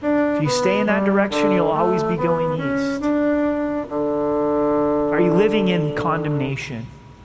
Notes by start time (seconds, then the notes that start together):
0.01 D4
0.44 B3
0.86 G3
1.29 D3
1.73 A3
2.16 B3
2.57 C#4
3.00 D4
3.89 D3